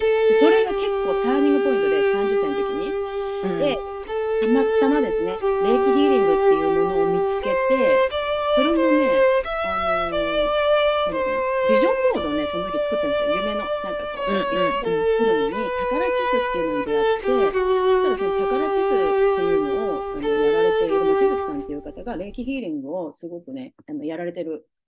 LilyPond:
\new Staff \with { instrumentName = "violin" } { \time 4/4 \tempo 4 = 89 a'4 g'2.~ | g'2 a'2 | g'2. c''4 | d''4 c''4 e''4 d''4~ |
d''8 c''4. d''2~ | d''4 cis''4 a'4 b'4~ | b'4 a'8 g'8 fis'4 g'4~ | g'2 a'4 g'4 | }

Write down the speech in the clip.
でそれが結構ターニングポイントで30歳の時に。で、たまたまですね、霊気ヒーリングっていうものを見つけて、それもね、あのー、なんだっけな、ビジョンボードをね、その時作ったんですよ。夢の、なんかこう、作るのに、宝地図っていうのに出会って、そしたらその宝地図っていうのをあのやられている望月さんっていう方が、霊気ヒーリングをすごくね、あのやられてる